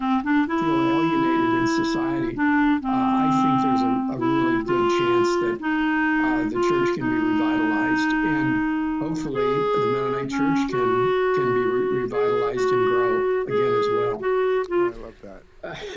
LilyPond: \new Staff \with { instrumentName = "clarinet" } { \time 4/4 \tempo 4 = 129 c'8 d'8 e'2.~ | e'4 d'4 c'2~ | c'4 e'4 f'2 | dis'2 f'4 dis'4~ |
dis'1 | gis'2 cis'4 fis'4~ | fis'2 gis'4 fis'4~ | fis'4 gis'4. fis'4 f'8 | }